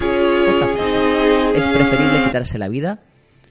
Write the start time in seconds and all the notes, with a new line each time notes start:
0.00 C#4 F4 G#4 C#5
0.75 C4 D#4 D#5
1.53 C#4 F5
1.94 C4